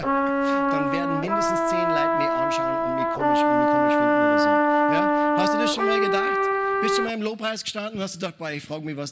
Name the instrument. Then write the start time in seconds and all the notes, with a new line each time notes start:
trombone
0.03 C#4
1.27 E4
3.19 D4
5.79 G4